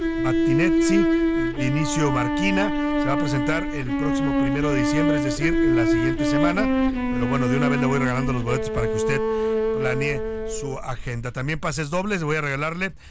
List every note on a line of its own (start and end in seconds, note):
0.00 1.54 E4
1.55 3.86 D4
3.87 4.60 C#4
4.60 5.37 D4
5.40 6.17 E4
6.17 6.55 D4
6.55 6.94 C4
6.94 8.46 B3
8.46 10.77 A3